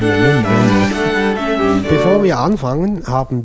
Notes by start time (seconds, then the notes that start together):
0.00 D4 A4 F#5
0.43 G3 B4 E5
0.69 F#5
0.79 G5
0.89 A3 A4 F#5
1.13 G3
1.35 A3 C#4 E5
1.57 G2 G4
1.83 D3 A3 F#4 D5